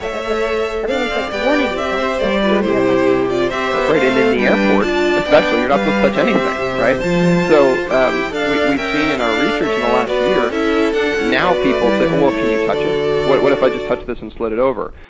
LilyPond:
<<
  \new Staff \with { instrumentName = "violin" } { \time 4/4 \tempo 4 = 137 e''2 f''4 g''4 | e''4 d''4 c''4. d''8 | e''4 f''4 g''4 a''4 | g''4 f''4 e''2 |
a''2 g''4 f''4 | g''4 f''4 e''4 d''4 | e''4 fis''4 d''2 | cis''4 d''2. | }
  \new Staff \with { instrumentName = "violin" } { \time 4/4 cis''2 d''2~ | d''8 c''4 b'8 g'2 | c''2 b'4 d''4~ | d''4 b'4 c''2~ |
c''2. d''4 | e''4 d''4 cis''4 b'4 | a'2 b'2 | a'1 | }
  \new Staff \with { instrumentName = "viola" } { \time 4/4 a'2. g'4~ | g'4. f'8 e'4. f'8 | g'4 a'4 d'4 f'4 | d'4 g'2. |
f'2 g'4 a'4 | ais'4 a'2 fis'4 | e'4 d'8 e'8 fis'4 e'4~ | e'4 fis'2. | }
  \new Staff \with { instrumentName = "cello" } { \time 4/4 a2 d'8 c'8 b4 | c'4 g4 c2 | c'8 b8 a4 g4 d'4 | b4 g4 c'4 c4 |
f4 f'4 e'4 d'4 | cis'4 d'4 a4 b4 | cis'4 d'8 cis'8 b8 a8 g8 e8 | a4 d2. | }
>>